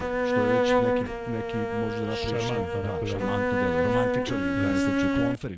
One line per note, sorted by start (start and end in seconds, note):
0.00 1.05 B3
1.06 3.19 A#3
3.19 4.27 B3
4.29 5.35 C#4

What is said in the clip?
što je već neki, neki možeš da napraviš šarmantno, da, šarmantno delo. Romantičari u krajnjem slučaju, klonferi.